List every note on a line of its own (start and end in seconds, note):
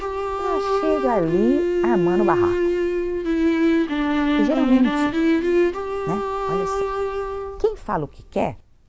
0.00 1.24 G4
1.28 3.25 F4
3.25 3.87 E4
3.89 4.50 D4
4.50 4.81 C4
4.84 5.12 D4
5.12 5.42 E4
5.42 5.73 F4
5.73 7.59 G4